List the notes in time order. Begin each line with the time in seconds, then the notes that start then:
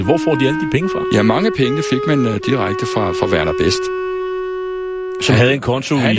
0.00 D#4
0.78 F#4
1.59 G#4
2.39 F#4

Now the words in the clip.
Hvor får de alle de penge fra? Ja, mange penge fik man uh, direkte fra, fra Werner Best. Som havde en konto han i...